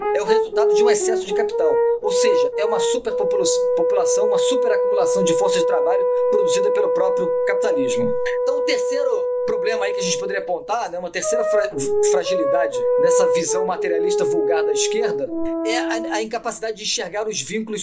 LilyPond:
\new Staff \with { instrumentName = "horn" } { \time 4/4 \tempo 4 = 118 gis'8 a'8 gis'4 fis'8 gis'8 ais'4 | b'4 ais'4 b'2~ | b'1~ | b'1~ |
b'1~ | b'2 dis''4 gis'4 | cis''4 b'4. a'8 gis'4~ | gis'2 e'2 | }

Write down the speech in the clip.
é o resultado de um excesso de capital. Ou seja, é uma superpopulação, uma superacumulação de força de trabalho produzida pelo próprio capitalismo. Então, o terceiro problema aí que a gente poderia apontar, né, uma terceira fra fragilidade nessa visão materialista vulgar da esquerda, é a, a, incapacidade de enxergar os vínculos